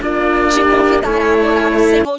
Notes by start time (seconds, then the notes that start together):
0.00 A#3 D4 F4 D5
0.52 G4
1.02 A3 E4 A4 C#5